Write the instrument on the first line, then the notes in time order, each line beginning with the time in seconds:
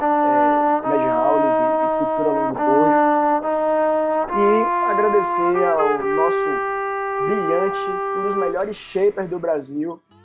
trombone
0.00 D4
0.83 D#4
2.58 D4
3.42 D#4
4.28 F4
5.54 G4
5.77 G#4
6.00 G4